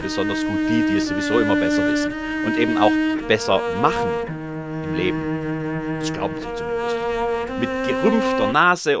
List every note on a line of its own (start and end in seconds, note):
0.00 1.06 D#4
1.06 2.10 D4
2.10 3.18 D#4
3.19 4.26 A#3
4.27 6.41 D#3
6.41 7.48 A#3
7.48 8.55 C4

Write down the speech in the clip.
besonders gut die, die es sowieso immer besser wissen und eben auch besser machen im Leben. Das glauben sie zumindest. Mit gerümpfter Nase